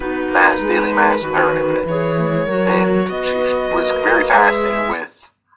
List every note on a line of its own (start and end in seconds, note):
0.00 0.28 B3
0.00 1.21 D#4
0.00 0.61 F#4
0.00 1.84 B4
0.28 0.59 A#3
0.60 1.21 G#3
0.60 0.92 G#4
0.94 1.25 A#4
1.21 1.83 D#3
1.21 1.82 F#4
1.21 2.45 B4
1.84 2.46 E3
1.84 2.48 G#4
1.84 3.09 C#5
2.45 3.09 F#3
2.45 4.33 F#4
2.45 3.07 A#4
3.08 3.70 B3
3.08 4.93 B4
3.08 4.32 D#5
3.73 4.32 A#3
4.32 4.94 G#3
4.32 4.94 G#4
4.32 4.94 E5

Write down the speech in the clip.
mass, daily mass with her and everything. Mhm. And she was very fascinated with